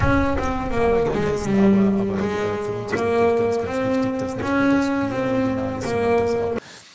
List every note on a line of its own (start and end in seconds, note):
0.00 0.37 C#4
0.38 0.71 C4
0.71 1.07 A#3
1.13 1.45 G#3
1.45 2.18 G3
2.19 2.92 G#3
2.95 3.66 A#3
3.66 4.39 C4
4.42 5.10 C#4
5.10 5.83 C4
5.84 6.57 A#3